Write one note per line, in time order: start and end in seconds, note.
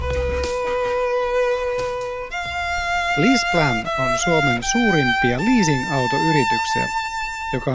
0.00 2.30 B4
2.30 3.84 F5
3.85 4.20 E5
4.20 4.58 F5
4.61 5.37 G5
5.37 7.67 A5